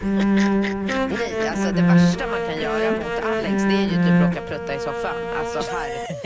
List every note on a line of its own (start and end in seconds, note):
0.01 0.88 G3
0.88 1.09 C4
1.10 1.30 A#3
1.30 1.52 A3
1.53 1.73 G3
1.73 2.14 F3
2.14 2.57 A#3
2.59 3.01 A3
3.01 3.21 A#3
3.21 3.43 A3
3.45 3.88 G3
3.89 4.32 F3
4.33 6.06 A#3